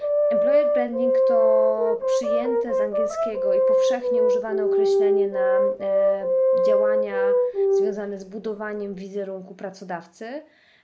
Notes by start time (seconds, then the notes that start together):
0.00 D5
0.91 C5
1.77 A#4
2.00 C5
2.23 D5
2.44 A#4
2.68 C5
2.91 D5
3.10 E5
3.33 C5
4.00 B4
4.48 G4
5.31 C5
5.79 D5
6.20 C5
7.09 B4
7.53 G4